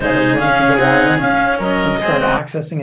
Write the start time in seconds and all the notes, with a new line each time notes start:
0.00 G#3 D#4 G#4 C5
0.38 C#4 F5
0.78 C4 D#4 F#5
1.18 C#4 F5
1.58 F#3 A#4 D#5
2.00 G#3 C4 G#4
2.20 F#4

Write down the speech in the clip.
that are willing to go all in and start accessing